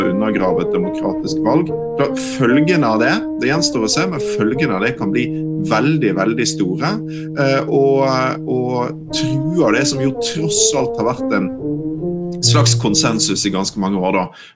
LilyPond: \new Staff \with { instrumentName = "tuba" } { \time 4/4 \tempo 4 = 145 c'4 ais8 gis8 dis'4 dis4 | ais4 c'4 d'4 dis'4~ | dis'8 d'8 c'8 ais8 gis4 ais4 | dis1~ |
dis1~ | dis2 dis'4. d'8 | c'8 ais8 gis8 a8 ais4 c'4 | d8 dis8 f4 ais,4 dis4 | }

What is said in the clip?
å undergrave et demokratisk valg. Følgene av det det gjenstår å se, men følgene av det kan bli veldig veldig store. Og, og truer det som jo tross alt har vært en slags konsensus i ganske mange år da,